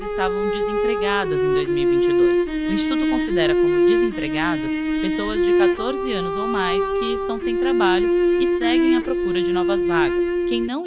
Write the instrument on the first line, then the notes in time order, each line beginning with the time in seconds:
viola
0.00 G#4
1.23 F#4
1.66 F4
2.46 D#4
3.28 F4
4.11 D#4
5.33 F4
5.76 G4
7.41 F4
8.61 E4
9.05 F4